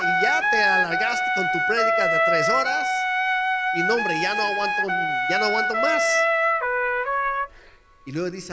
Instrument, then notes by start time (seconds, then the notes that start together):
trumpet
0.00 F#5
0.41 G#5
0.89 F#5
1.76 E5
2.64 F#5
3.97 G#5
4.87 F#5
5.73 E5
6.61 B4
7.04 C#5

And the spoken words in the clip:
y ya te alargaste con tu prédica de tres horas y no hombre, ya no aguanto, ya no aguanto más. Y luego dice